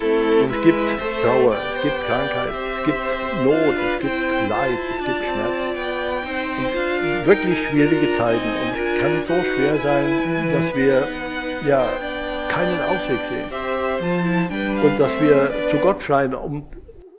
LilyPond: <<
  \new Staff \with { instrumentName = "violin" } { \time 4/4 \tempo 4 = 120 a'4 e''2 g''4~ | g''4 e''2 f''4 | g''4 a''2~ a''8 g''8~ | g''4. f''4 g''8 gis''8 ais''8~ |
ais''8 gis''2 fis''4 gis''8~ | gis''4. fis''2 g''8~ | g''2. e''4 | a''4 g''8 f''8 e''4 d''4 | }
  \new Staff \with { instrumentName = "violin" } { \time 4/4 e'4 b'4 c''4 d''8 c''8 | d''4 c''2~ c''8 b'8 | c''2 d''2~ | d''8 c''4. ais'2~ |
ais'8 dis''4 ais'4 b'4.~ | b'2.~ b'8 c''8 | d''2. c''4~ | c''4 b'4 c''4 b'4 | }
  \new Staff \with { instrumentName = "viola" } { \time 4/4 c'4 e'4 a'4 g'4~ | g'2. f'4 | e'4 f'2.~ | f'8 dis'4 f'4 dis'4 f'8~ |
f'8 dis'4 f'4 fis'4 e'8~ | e'4. dis'2~ dis'8 | d'2. g'4 | f'8 e'8 d'4 c'4 d'4 | }
  \new Staff \with { instrumentName = "cello" } { \time 4/4 a4 gis4 a4 b4~ | b4 c'2 d'4 | c'4 f'8 e'8 d'8 c'4 b8~ | b8 c'4 d'4 dis'4 d'8~ |
d'8 c'4 d'4 dis'4 e'8~ | e'8 e4 b2~ b8~ | b2. c'4 | f4 g4 a4 b4 | }
>>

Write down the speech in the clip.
Und es gibt Trauer, es gibt Krankheit, es gibt Not, es gibt Leid, es gibt Schmerz. Und es wirklich schwierige Zeiten. Und es kann so schwer sein, dass wir ja keinen Ausweg sehen. Und dass wir zu Gott schreien, um